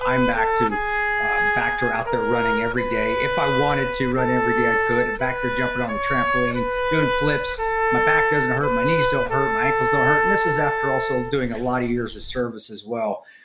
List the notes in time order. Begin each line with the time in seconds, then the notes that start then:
0.00 B4
0.35 A4
0.70 G#4
2.05 A#4
2.76 B4
4.16 A4
5.19 B4
5.87 C#5
6.54 B4
7.57 A4
8.62 B4
9.29 A4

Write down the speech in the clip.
I'm back to uh, back to out there running every day. If I wanted to run every day, I could. Back there jumping on the trampoline, doing flips my back doesn't hurt, my knees don't hurt, my ankles don't hurt. And this is after also doing a lot of years of service as well